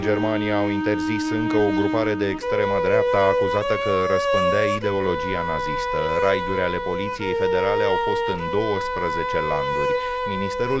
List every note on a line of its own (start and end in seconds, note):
0.00 2.40 D#4
2.41 3.60 B4
3.60 4.80 C#5
4.81 7.18 B4
7.18 8.38 A#4
8.38 10.78 B4